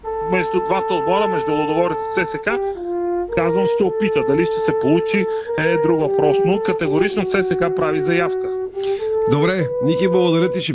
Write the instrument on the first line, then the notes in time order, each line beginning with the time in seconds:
horn
0.03 A4
2.48 G4
2.75 F4
3.29 A#4
3.82 A4
5.46 A#4
6.00 G4
6.53 A4
6.83 G4
7.09 F#4
8.72 G4
8.98 A4
9.57 B4